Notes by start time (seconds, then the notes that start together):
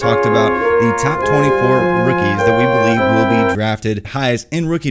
0.00 C#4 F4 G#4 C#5
0.30 C4
0.60 A#3 A#4
1.16 G#3 C5 G#5
1.45 G3
1.77 F3
2.37 A#3 C#5 G5
2.96 C4 E4 C5
3.27 A#4